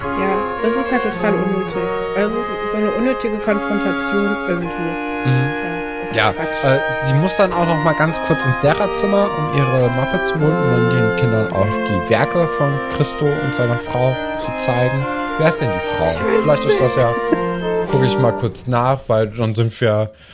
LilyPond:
<<
  \new Staff \with { instrumentName = "oboe" } { \time 4/4 \tempo 4 = 104 cis''2. dis''4~ | dis''2 f''2 | gis''2. g''4~ | g''8 gis''8 ais''4 gis''4 ais''4~ |
ais''8 gis''8 g''4 f''2 | c''4 d''4. dis''8 f''4 | g''4 gis''4 f''4 g''4 | f''8 dis''8 d''4 c''4 ais'4 | }
  \new Staff \with { instrumentName = "viola" } { \time 4/4 gis'4 ais'8 c''8 cis''2 | c''2 cis''2 | ais'1~ | ais'2 dis''2 |
d''4 c''8 g'8 a'2 | c''4 ais'2.~ | ais'4 c''4. ais'4. | c''4. ais'4 a'8 g'4 | }
  \new Staff \with { instrumentName = "trombone" } { \time 4/4 f'4. fis'8 gis'4 ais'4 | gis'1 | f'2. dis'4~ | dis'4 f'4 dis'8 f'8 g'4 |
f'4 e'4 c'2 | f'1 | dis'2 f'4 dis'8 d'8 | c'4 f'4. dis'8 d'4 | }
  \new Staff \with { instrumentName = "double bass" } { \time 4/4 cis'8 c'8 ais4 f4 fis4 | gis2 cis'2 | d'2. dis'4~ | dis'4 d'4 c'4 ais4~ |
ais4 c'4 f2 | a4 ais4 c'4 d'4 | dis'8 d'8 c'4 d'4 dis'4 | a4 ais4 f4 g4 | }
>>